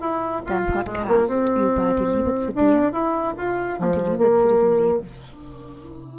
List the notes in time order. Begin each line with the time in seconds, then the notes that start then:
0.00 E4
0.45 F4
0.85 G#3
1.07 A#3
1.27 C4
2.55 D4
2.92 E4
3.37 F4
3.79 F3
4.18 A#3